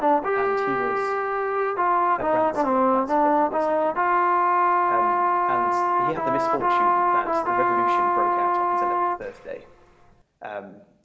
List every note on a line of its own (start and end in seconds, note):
0.00 0.22 D4
0.24 1.76 G4
1.76 2.20 F4
2.21 2.54 D#4
2.55 2.64 D4
2.64 3.07 C4
3.07 3.51 D4
3.52 3.95 D#4
3.95 6.14 F4
6.16 6.60 E4
6.60 7.25 F4
7.25 7.46 E4
7.46 9.21 F4